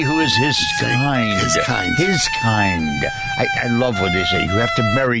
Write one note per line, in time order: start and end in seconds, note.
0.00 0.55 A5
0.55 1.11 G#5
1.14 1.69 E5
1.69 2.24 F#5
2.24 2.78 A5
2.78 3.90 G5
3.92 4.47 F5
4.47 5.03 E5